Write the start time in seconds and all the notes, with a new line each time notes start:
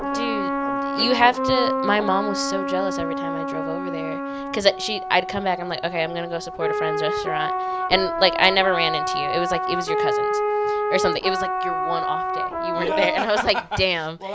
0.00 C#4
1.32 C4
2.00 C#4
4.63 F#4
6.60 G#4
7.25 F#4
7.92 E4
8.60 F#4
9.86 G#4
11.23 F#4
12.52 E4
12.88 D#4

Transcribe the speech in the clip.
glad. Dude, I'm You have to. My mom was so jealous every time I drove over there, because she, I'd come back. I'm like, okay, I'm gonna go support a friend's restaurant, and like I never ran into you. It was like it was your cousins, or something. It was like your one off day. You weren't Yeah. there, and I was like, damn. Well,